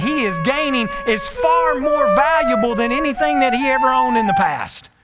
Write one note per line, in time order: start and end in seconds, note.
0.00 1.34 C#5
1.35 1.80 B4
1.81 2.22 D5
2.22 2.67 E5
2.68 3.13 C#5
3.14 3.58 F#5
3.59 4.26 A5
4.26 4.47 G5